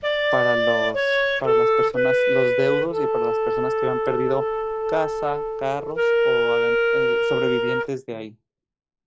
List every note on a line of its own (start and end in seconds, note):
0.02 0.94 D5
0.94 1.42 C#5
1.44 1.92 A4
1.93 2.87 B4
2.87 5.95 A4
5.95 7.86 A#4